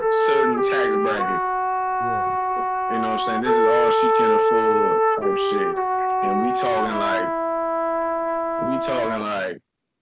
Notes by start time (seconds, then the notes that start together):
0.00 A4
0.57 G4
1.16 F#4
3.45 A4
5.21 G4
5.76 F#4
6.90 E4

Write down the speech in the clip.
certain tax bracket, Yeah. you know what I'm saying? This is all she can afford type shit. And we talking like we talking like